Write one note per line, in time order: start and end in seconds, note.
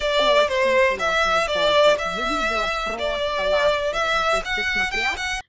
0.00 0.48 D5
0.48 0.97 C5
0.99 1.47 E5
1.47 1.96 D5
1.98 2.96 E5
2.98 3.93 D5
3.93 4.42 E5
4.44 4.91 F#5
4.91 5.15 G5
5.17 5.41 F#5